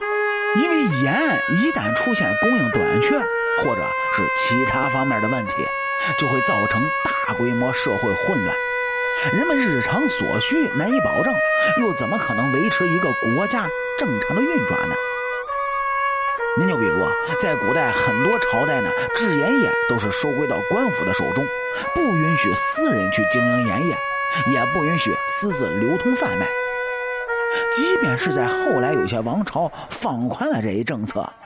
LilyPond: \new Staff \with { instrumentName = "trumpet" } { \time 4/4 \tempo 4 = 66 gis'4 cis''4 dis''4 gis'8 ais'8 | c''2 cis''2 | b'1 | dis''4 cis''2 b'4~ |
b'4 cis''4 ais'4 b'4~ | b'4 ais'4 b'2 | cis''4 dis''4 cis''2 | b'2 ais'4 fis'4 | }